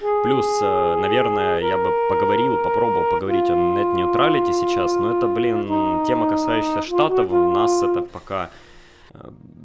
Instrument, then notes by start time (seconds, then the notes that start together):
saxophone
0.00 G#4
1.60 A#4
3.22 F4
5.64 D#4
6.86 F4
7.07 F#4
7.26 F4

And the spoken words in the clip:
Плюс, э, наверное, я бы поговорил, попробовал поговорить о net neutrality сейчас, но это, блин, тема, касающаяся штатов, у нас это пока э,